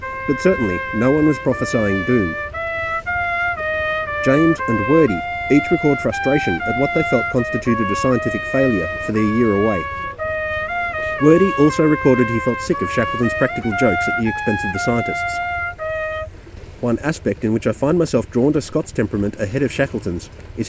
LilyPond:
\new Staff \with { instrumentName = "trumpet" } { \time 4/4 \tempo 4 = 118 c''2. d''4~ | d''4 e''4 f''4 dis''4 | d''4 c''4 f''2 | g''4 f''4. dis''8 cis''4 |
dis''2 cis''2 | dis''4 f''8 dis''8 cis''4 c''4~ | c''4 cis''4 dis''8 f''16 fis''16 f''4 | gis''4 f''2 dis''4 | }